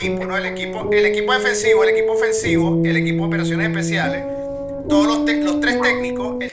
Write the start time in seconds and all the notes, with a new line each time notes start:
0.01 F#3
0.82 G#3
1.62 A3
2.45 E3
4.02 C#4
4.88 D4
5.68 B3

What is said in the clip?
equipos, ¿no? El equipo, el equipo defensivo, el equipo ofensivo, el equipo de operaciones especiales, todos los, te- los tres técnicos, el